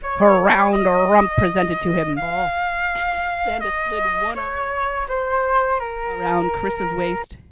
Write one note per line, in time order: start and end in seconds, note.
0.02 0.71 C#5
0.71 2.16 D#5
2.16 3.60 F5
3.60 4.32 D#5
4.34 5.07 C#5
5.08 5.79 C5
5.79 7.24 A#4